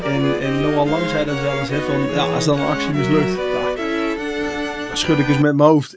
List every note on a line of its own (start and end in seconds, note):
0.00 0.20 A#3
0.00 0.13 G4
0.00 0.21 A#4
0.00 0.41 D5
0.13 0.45 F4
0.20 0.40 B3
0.20 0.41 G#4
0.41 0.64 C4
0.41 1.29 D#4
0.41 0.83 G4
0.41 0.82 D#5
0.64 0.85 A#3
0.85 1.26 G#3
0.85 1.26 C5
0.85 1.27 F5
1.26 1.67 A#3
1.26 1.69 C#4
1.26 1.68 C#5
1.26 1.48 F#5
1.48 1.69 F5
1.67 2.09 B3
1.67 2.10 D#4
1.67 2.07 F#4
1.67 1.87 D#5
1.87 2.49 C#5
2.07 2.52 E3
2.07 2.30 E4
2.07 2.49 G#4
2.30 2.51 D#4
2.52 2.73 A#3
2.52 2.94 C#4
2.52 2.93 C#5
2.52 2.92 F#5
2.73 2.93 G#3
2.92 3.35 F#3
2.92 3.77 F#4
2.92 3.34 A#4
2.92 3.34 E5
3.34 3.77 B3
3.34 3.75 B4
3.34 3.76 D5
3.75 4.17 C#4
3.75 4.19 E4
3.75 5.00 A4
3.75 4.17 E5
4.17 5.00 D4
4.17 5.42 D4
4.17 5.00 F#5
5.03 5.42 B3
5.03 5.42 B4
5.03 5.42 G5